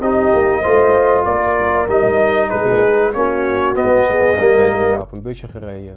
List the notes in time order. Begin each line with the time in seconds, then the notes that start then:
0.00 C4 D#4 G4 D#5
0.33 A#3
0.61 A3 F4 C5
1.24 A#3 A#4 D5
1.88 G3 D#4 D#5
2.49 G#3 G#4 B4
3.12 A#3 C#4 F#4 C#5
3.74 B3 D#5
4.08 G#4
4.38 G3 A#3 A#4